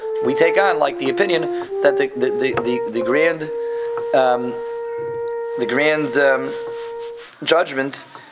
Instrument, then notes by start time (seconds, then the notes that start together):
horn
0.00 A4
0.86 F4
1.67 G4
2.09 G#4
2.50 A#4
2.94 C5
3.37 A#4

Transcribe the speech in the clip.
we take on like the opinion that the the the, the, the grand um, the grand um, judgment